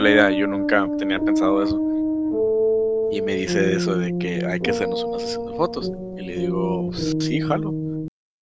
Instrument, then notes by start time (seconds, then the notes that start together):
tuba
0.00 D4
1.17 D#4
2.31 A3
3.45 F3
4.64 A#3
5.80 F#3
6.35 F3
6.98 D#3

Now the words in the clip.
la idea, yo nunca tenía pensado eso. Y me dice eso de que hay que hacernos una sesión de fotos. Y le digo, sí, jalo.